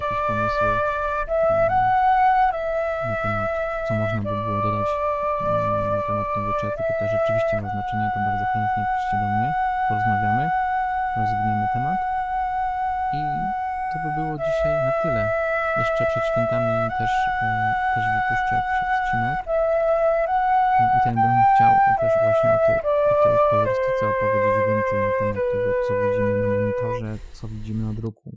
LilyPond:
\new Staff \with { instrumentName = "flute" } { \time 4/4 \tempo 4 = 71 d''4. e''8 fis''4 e''4~ | e''4 d''2. | e''4 fis''2.~ | fis''1~ |
fis''4 e''2. | fis''2. e''4 | fis''4 g''4 e''4 d''4 | c''2 b'2 | }